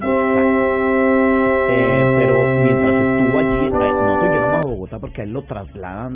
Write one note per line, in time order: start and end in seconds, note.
0.00 3.70 C4
0.00 1.87 C4
0.00 4.63 G4
0.00 3.69 E5
1.89 2.77 C3
2.77 3.70 C4
3.70 4.63 B3
3.70 4.62 D4
3.70 4.63 D5